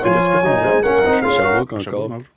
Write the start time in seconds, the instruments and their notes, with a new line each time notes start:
0.00 tuba F3, trombone F4, horn C#5, trumpet G#5
0.41 tuba F#3, trombone D#4
0.62 tuba G#3, horn C5
0.82 tuba A#3, trombone C#4, horn A#4, trumpet F#5
1.04 tuba C4, trombone D#4
1.21 tuba C#4, trombone F4, horn G#4, trumpet F5
1.43 trombone F#4, horn A#4